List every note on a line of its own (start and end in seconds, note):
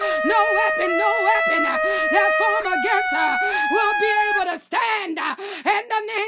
0.00 0.87 D#5
0.87 1.73 E5
1.73 2.61 D#5
2.64 3.51 F#5
3.51 4.39 G#5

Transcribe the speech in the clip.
no weapon, no weapon uh, that form against her will be able to stand uh, in the